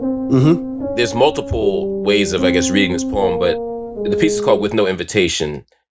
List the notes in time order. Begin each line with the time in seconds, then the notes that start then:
0.00 C4
0.80 C#4
1.60 G3
2.37 C4
3.19 A#3
3.95 G#3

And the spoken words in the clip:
Mm-hmm. There's multiple ways of, I guess, reading this poem, but the piece is called "With No Invitation,"